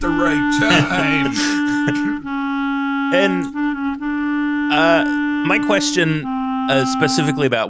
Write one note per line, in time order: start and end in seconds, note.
0.01 0.89 D4
0.89 1.33 C#4
1.33 2.21 D4
2.22 3.52 C#4
3.52 3.73 D4
3.73 3.95 C#4
3.98 6.19 D4
6.20 7.48 C4